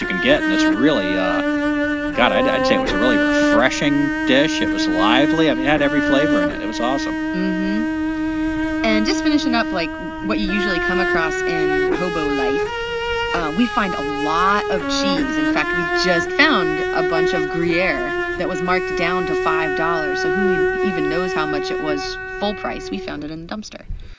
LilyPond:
\new Staff \with { instrumentName = "cello" } { \time 4/4 \tempo 4 = 83 f'8 dis'8 d'2 c'4 | d'4 dis'2. | d'4 dis'2.~ | dis'2~ dis'8 f'4 fis'8~ |
fis'8 gis'4 ais'4 gis'4.~ | gis'8 cis'8 dis'8 f'4 fis'4.~ | fis'8 f'4 fis'2~ fis'8~ | fis'1 | }